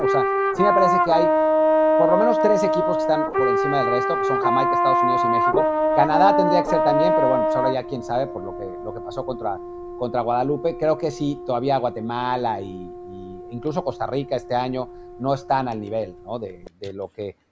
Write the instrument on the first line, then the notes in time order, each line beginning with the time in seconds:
trombone
0.00 G4
0.56 F4
1.09 D#4
3.34 G4
4.42 F4
5.55 D#4
6.10 D4
6.67 D#4
7.75 F4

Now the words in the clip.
O sea, sí me parece que hay por lo menos tres equipos que están por encima del resto, que son Jamaica, Estados Unidos y México. Canadá tendría que ser también, pero bueno, pues ahora ya quién sabe por lo que, lo que pasó contra, contra Guadalupe. Creo que sí, todavía Guatemala y, incluso Costa Rica este año no están al nivel ¿no? de, lo que,